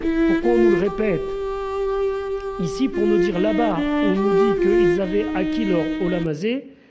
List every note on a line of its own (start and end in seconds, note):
0.02 0.42 E4
0.42 0.84 F4
0.85 2.93 G4
2.93 3.33 F4
3.33 3.74 D#4
3.75 4.16 D4
4.16 4.57 G4
4.57 4.99 F4
5.03 6.26 D#4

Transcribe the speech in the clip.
Pourquoi on nous le répète Ici, pour nous dire là-bas, on nous dit qu'ils avaient acquis leur Olamazé.